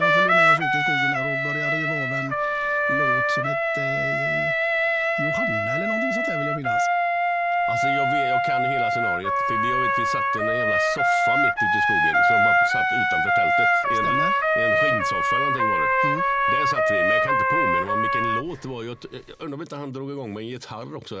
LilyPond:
\new Staff \with { instrumentName = "trumpet" } { \time 4/4 \tempo 4 = 104 d''8 e''8 fis''4 e''2 | d''2 e''2~ | e''2.~ e''8 f''8~ | f''1 |
cis''2 dis''4 f''4 | gis''4 f''4 fis''4 f''4 | cis''4 dis''4 cis''4 c''4 | cis''4 dis''4 c''4 cis''4 | }